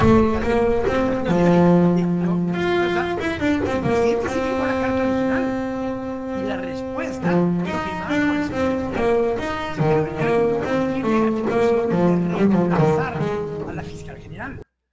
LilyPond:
\new Staff \with { instrumentName = "double bass" } { \time 4/4 \tempo 4 = 141 a4 ais4 c'4 f4~ | f2 f'4. e'8 | d'8 c'8 ais4 c'2~ | c'1~ |
c'4 f4 dis'4 d'4 | c'4 ais4 dis'4 dis4 | ais4 c'4 a4 ais4 | f4 g8 f8 dis4 gis4 | }